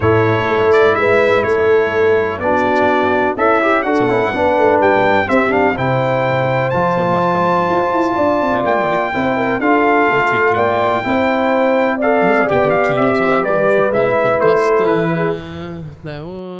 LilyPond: <<
  \new Staff \with { instrumentName = "trumpet" } { \time 4/4 \tempo 4 = 125 cis''4. d''8 e''4 cis''4~ | cis''4 d''2 e''4 | fis''2 g''4 e''8 f''8 | g''2 a''2~ |
a''2 g''2 | f''2 g''2~ | g''4 f''4 g''8 f''8 e''4 | d''4 e''4 c''4 b'4 | }
  \new Staff \with { instrumentName = "horn" } { \time 4/4 a'2 b'4 a'4~ | a'4 fis'2 e'4 | a'4 b'2 g'4 | c''1~ |
c''4 d''2 c''8 ais'8 | a'2 d''4 c''4~ | c''4 d''2~ d''8 c''8 | b'2~ b'8 a'4 gis'8 | }
  \new Staff \with { instrumentName = "trombone" } { \time 4/4 e'1~ | e'4 d'2 a'8 g'8 | fis'8 e'8 d'2 c'8 d'8 | e'2 f'2~ |
f'2. e'4 | f'2. e'4~ | e'4 a'4 g'2~ | g'4 e'2. | }
  \new Staff \with { instrumentName = "tuba" } { \time 4/4 a,4 a4 gis4 a4~ | a4 b2 cis'4 | d'8 cis'8 b8 a8 g4 c'4 | c2 f2 |
f'8 e'8 d'8 c'8 ais4 c'4 | d'4 a4 ais4 c'4~ | c'2 b4 c'4 | g4 gis4 a4 e4 | }
>>